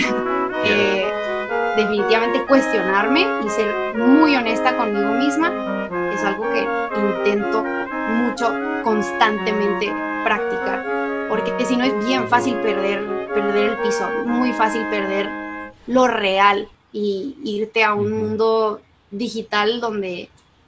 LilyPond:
<<
  \new Staff \with { instrumentName = "clarinet" } { \time 4/4 \tempo 4 = 122 fis'4 dis''8 cis''8 dis''4 f''4 | fis''8 ais''8 gis''4 f''4 dis''4 | cis''4 dis''4 f''4 dis''4 | gis''4 g''8 f''8 dis''4 f''8 g''8 |
gis''4 f''8 fis''8 gis''4 ais''4 | gis''4 fis''4 f''8 dis''4.~ | dis''4 cis''4. dis''8 f''4 | g''4 gis''2. | }
  \new Staff \with { instrumentName = "trumpet" } { \time 4/4 dis'8 e'8 fis'4 b'2 | cis''4 dis''4 cis''4 c''4 | ais'4 gis'2~ gis'8 ais'8 | c''4 cis''4 c''8 ais'8 gis'8 ais'8 |
c''4 gis'4 cis''2 | c''4 cis''2. | c''4 gis'2 cis''4~ | cis''4 c''2. | }
  \new Staff \with { instrumentName = "saxophone" } { \time 4/4 b8 cis'8 dis'4 gis'8 fis'8 gis'4 | fis'8 f'8 dis'4 gis'4. fis'8 | f'4 dis'4 cis'4 c'4 | f'8 dis'8 cis'4 gis'8 g'8 f'4 |
dis'4 cis'8 dis'8 f'4 fis'8 f'8 | dis'4 ais'4 gis'4 ais'4 | gis'8 fis'8 f'4. fis'8 gis'4 | ais'4 dis'2. | }
  \new Staff \with { instrumentName = "bassoon" } { \time 4/4 b,4 b8 ais8 gis4 ais8 gis8 | ais4 c'4 cis'4 gis4 | ais4 c'4 cis'4 gis8 g8 | f4 ais4 c'4 cis'4 |
c'4 cis'4 cis4 fis4 | gis4 ais8 c'8 cis'4 fis4 | gis4 cis2 cis'8 c'8 | ais4 gis2. | }
>>